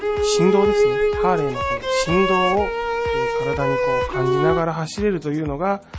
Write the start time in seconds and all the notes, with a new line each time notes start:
0.00 G#4
1.53 C#5
1.82 C5
2.06 C#5
2.57 A#4
3.58 B4
4.13 F#4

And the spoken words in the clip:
振動ですね。ハーレーのこの振動を、え体にこう感じながら走れるというのが、